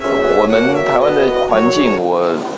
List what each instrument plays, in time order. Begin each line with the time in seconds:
0.00 double bass C#4, horn G#4 C#5, violin E5
0.21 double bass B3
0.49 double bass A#3, horn F#4, violin F#5
0.74 violin E5
0.96 double bass B3, horn B4, violin D#5
1.49 double bass F#3, horn A#4, violin C#5
1.73 horn G#4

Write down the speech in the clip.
：“我们台湾的环境，我